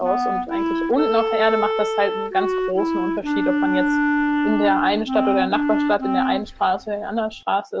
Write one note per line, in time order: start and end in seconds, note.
0.00 0.46 B3
0.46 0.92 E4
0.94 2.30 A4
2.30 2.73 F#4
2.73 3.19 E4
3.22 5.04 D4
5.04 5.49 C4
5.49 5.95 D4
5.96 6.42 C4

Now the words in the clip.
aus. Und eigentlich unten auf der Erde macht das halt einen ganz großen Unterschied, ob man jetzt in der einen Stadt oder der Nachbarstadt, in der einen Straße oder in der anderen Straße